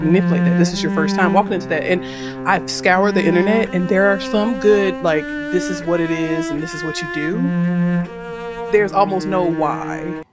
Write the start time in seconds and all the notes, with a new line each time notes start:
0.00 F3
0.73 G3
1.46 C3
2.92 G3
3.67 C4
5.09 D4
5.84 E4
6.59 F4
7.32 F3
8.05 A#3
8.77 D#3